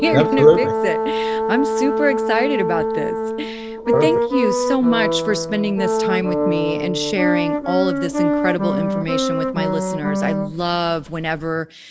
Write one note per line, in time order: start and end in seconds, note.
0.00 3.81 A3
3.84 4.29 A#3
4.29 4.76 B3
4.81 5.75 E3
5.75 6.21 A3
6.21 7.15 D3
7.15 7.62 D4
7.62 8.10 C#4
8.13 8.57 D4
8.57 9.05 G3
9.06 9.53 C4
9.54 10.01 F#3
10.01 10.49 G3